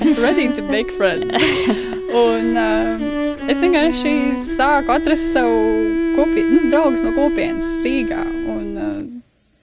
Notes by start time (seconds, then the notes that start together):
0.01 D4
0.77 F#4
2.24 E4
2.99 D4
3.39 C#4
3.78 B3
4.47 E4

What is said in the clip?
ready to make friends. Un um, es vienkārši sāku atrast savu kopi, nu, draugus no kopienas Rīgā. Un uh,